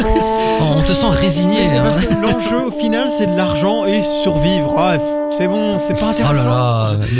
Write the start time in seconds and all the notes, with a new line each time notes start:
0.01 A3
0.67 C#4
1.34 D4
2.01 E4
2.70 D4